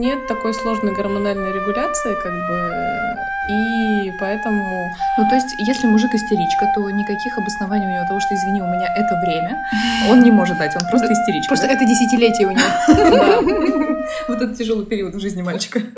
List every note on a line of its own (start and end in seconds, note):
0.02 1.35 C5
1.35 2.24 D5
2.24 2.69 D#5
2.69 3.14 F5
3.15 4.05 G5
4.05 4.96 G#5
4.98 5.43 G5
5.43 6.33 G#5
6.34 6.77 G5
6.77 7.67 G#5
7.69 8.58 G5
8.58 9.49 F5
9.50 10.83 G5
10.83 11.28 F5
11.28 12.18 G5
12.20 12.41 F5
12.41 12.52 G5
12.52 12.62 G#5
12.62 13.41 F5
13.45 14.47 D#5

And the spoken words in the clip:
нет такой сложной гормональной регуляции, как бы, и поэтому Ну, то есть, если мужик истеричка, то никаких обоснований у него того, что, извини, у меня это время, он не может дать, он просто истеричка. Просто да? это десятилетие у него. Вот это тяжелый период в жизни мальчика.